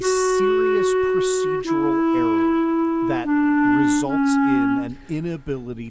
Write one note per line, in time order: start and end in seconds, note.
0.00 1.62 F#4
1.64 3.23 E4
3.23 4.04 D4
4.05 4.86 C#4